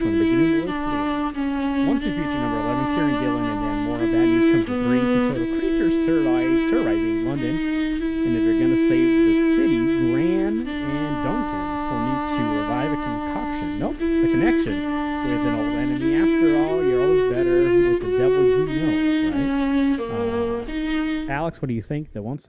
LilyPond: \new Staff \with { instrumentName = "viola" } { \time 4/4 \tempo 4 = 90 e'4 d'4 cis'4 d'4~ | d'2 e'4 b4 | e'2. dis'4 | e'1 |
d'1~ | d'4 e'4 d'2 | e'4 fis'4 f'4 fis'4 | dis'4 cis'4 ais4 dis'4 | }